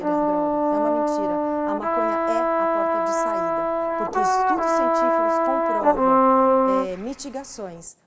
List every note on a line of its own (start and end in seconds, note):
0.00 1.82 D4
1.82 4.11 E4
4.14 4.58 F#4
4.58 5.83 E4
5.83 5.94 D4
5.96 6.87 C4